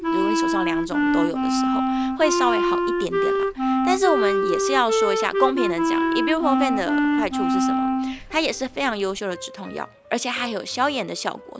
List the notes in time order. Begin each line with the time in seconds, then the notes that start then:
0.00 E4
0.89 D4
1.31 C4
2.20 F4
3.09 G4
3.55 C4
3.99 G4
4.84 A4
5.31 G4
5.53 F4
5.74 E4
6.38 C4
6.84 D4
7.28 C4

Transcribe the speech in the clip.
如果你手上两种都有的时候，会稍微好一点点啦。但是我们也是要说一下，公平的讲，ibuprofen 的坏处是什么？它也是非常优秀的止痛药，而且还有消炎的效果。